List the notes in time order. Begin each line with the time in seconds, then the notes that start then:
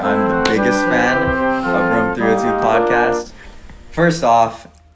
0.00 A3 C4 E4 C5
0.30 F#4
0.53 G3 D4 G4 B4
0.84 F3
1.09 E3 C4 C5
1.37 C3
1.61 F3 F4 A4
2.17 G3 A#3 D#4 G4
2.42 G#3
2.70 A#3 D4 F4